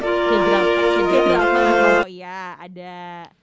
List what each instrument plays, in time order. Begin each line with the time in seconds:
0.00 cello A#3, clarinet F4 D5, violin A#4
1.03 clarinet D#5
1.36 cello A3, violin C5, clarinet F5